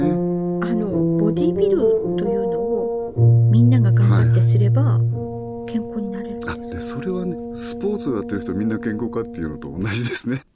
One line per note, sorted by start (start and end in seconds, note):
0.00 0.89 F3
0.91 1.35 E3
1.35 1.55 F3
1.55 1.77 G3
1.79 2.01 A3
2.03 2.24 F3
2.24 3.13 A#3
3.16 5.12 A#2
5.12 9.82 A#3